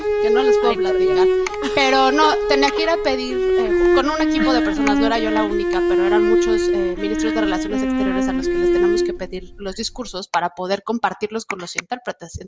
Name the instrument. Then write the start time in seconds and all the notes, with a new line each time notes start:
viola
0.00 G#4
0.73 F#4
1.48 G#4
3.30 F#4
3.67 F4
4.03 D#4
4.76 C#4
5.14 D#4
5.49 F4
6.96 D#4
7.69 C4
8.42 F4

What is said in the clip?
que no les puedo platicar. Pero no, tenía que ir a pedir eh, con un equipo de personas, no era yo la única, pero eran muchos eh, ministros de Relaciones Exteriores a los que les tenemos que pedir los discursos para poder compartirlos con los intérpretes.